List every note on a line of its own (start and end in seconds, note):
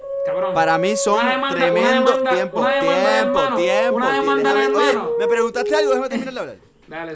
0.00 1.50 C#5
1.50 2.50 C5
2.50 3.51 C#5
3.51 4.01 C5
4.05 5.02 G#4
5.02 5.52 A#4
5.54 6.04 G#4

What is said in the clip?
Cabrón. Para mí son tremendo tiempo, tiempo, tiempo. Oye, me preguntaste algo, déjame terminar de hablar. Dale,